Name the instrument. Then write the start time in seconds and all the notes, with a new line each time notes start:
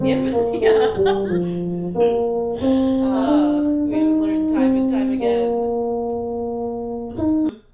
tuba
0.00 C4
0.32 A#3
0.60 A3
0.95 G3
1.29 F3
1.95 A#3
2.60 C4
3.25 D4
3.92 D#4
4.56 C4
5.19 A#3
7.17 D#4